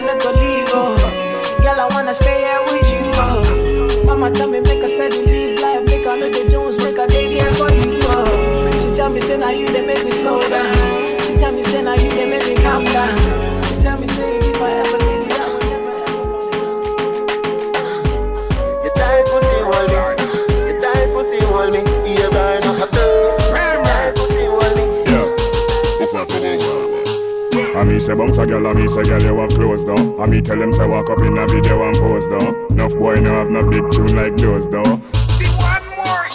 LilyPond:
\new Staff \with { instrumentName = "horn" } { \time 4/4 \tempo 4 = 55 c''4 cis''4 c''4 gis'4~ | gis'1~ | gis'1~ | gis'4 ais'4 gis'2~ |
gis'4 cis''8 c''8 cis''8 gis'4.~ | gis'4 dis''4 gis'4 ais'4 | gis'1 | ais'2 gis'2 | }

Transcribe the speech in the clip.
never leave. Oh. Girl, I wanna stay here with you. Oh. Mama tell me make a steady live life, make a know the Jones, make a day there for you. Oh. She tell me say now you they make me slow down. She tell me say now you they make me calm down. She tell me say if I ever leave you, I will never ever. find You tight pussy hold me. You tight pussy hold me. You burn up a You tight pussy hold me. Yeah, it's not for the I me say bounce a girl, I me say girl you have clothes though. I me tell them say walk up in a video and pose though. Enough boy no have no big tune like those though. See one more,